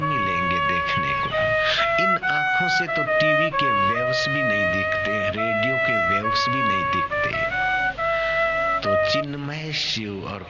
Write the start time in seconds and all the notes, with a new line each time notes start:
0.00 C#5
1.31 D#5
1.76 E5
2.21 F#5
2.87 E5
3.06 D#5
3.52 C#5
3.94 D#5
5.36 E5
6.22 C#5
7.09 D5
7.32 E5
7.50 F#5
7.97 E5
8.83 D#5